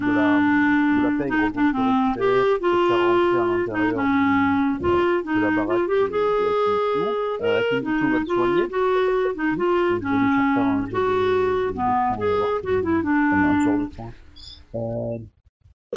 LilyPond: \new Staff \with { instrumentName = "clarinet" } { \time 4/4 \tempo 4 = 138 d'2. dis'8 d'8 | c'4 g'4 f'2~ | f'8 dis'8 cis'2 f'4 | dis'4 f'8 g'8 gis'2~ |
gis'4 ais'4 dis'4 f'4 | fis'4. dis'8 f'4 cis'4~ | cis'4 fis'2 b4 | gis'4 fis'8 e'8 d'2 | }